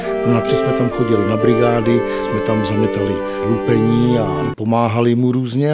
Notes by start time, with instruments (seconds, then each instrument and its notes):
0.00 tuba G3, viola A#3, violin G4, flute E5
0.45 tuba A3, viola C4
0.89 tuba A#3, viola D4, violin F4, flute D5
1.37 tuba A3, violin G4
1.80 violin A4, flute C5
1.87 tuba G3
2.27 tuba F#3
2.73 tuba G3, flute B4
3.19 violin G4
3.65 tuba D3, flute A4
4.10 violin F#4
4.37 viola C4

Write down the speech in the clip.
No napřed jsme tam chodili na brigády, jsme tam zametali lupení a pomáhali mu různě